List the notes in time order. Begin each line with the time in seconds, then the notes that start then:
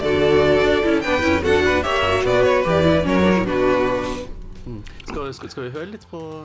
0.00 D3 F#4 A4 D5
0.61 D4
0.83 C#4 E4
1.00 B3 D4 B4 G5
1.20 C#4 E4
1.41 D4 F#4 A4 F#5
1.65 B4
1.82 A#3 G4 C#5 E5
2.07 F#4
2.23 B3 B4 D5
2.43 C#5
2.64 E3 G4 D5
2.84 E4
3.02 F#3 C#4 A#4 C#5
3.23 D4
3.35 E4
3.43 B2 D4 F#4 B4